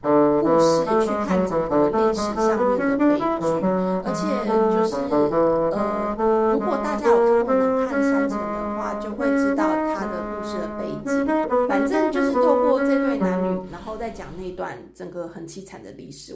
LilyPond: \new Staff \with { instrumentName = "bassoon" } { \time 4/4 \tempo 4 = 141 d4 e4 a8 gis8 fis8 e8 | d8 a8 gis8 a8 b8 cis'8 d'8 e'8 | e8 fis4 gis4 a4 cis8 | d8 e4 gis4 a4 gis8~ |
gis8 ais4 c'4 cis'4 gis8~ | gis4. cis'4 dis'4 gis8~ | gis2 cis'8 dis'8 b8 cis'8 | dis'8 cis'8 b4 cis'4 fis4 | }